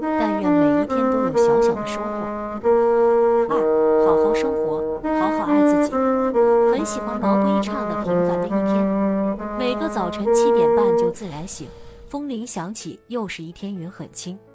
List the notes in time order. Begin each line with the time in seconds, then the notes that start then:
0.00 D#4
0.42 D4
0.88 C4
1.32 A#3
1.73 G#3
2.62 A#3
3.47 D#3
5.02 D#4
5.45 D4
5.91 C4
6.32 A#3
6.75 G#3
7.21 G3
7.65 G#3
8.05 F3
8.48 G3
9.38 G#3
10.24 A#3